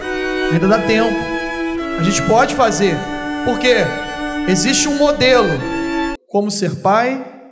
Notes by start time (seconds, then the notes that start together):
0.00 D#4 F#4 B4 F#5
0.56 E4 G#5
1.77 C#4 A4 E5
2.35 D4 F#5
5.30 G5
5.58 C#4 E4 A5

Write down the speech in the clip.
Ainda dá tempo. A gente pode fazer. Porque existe um modelo como ser pai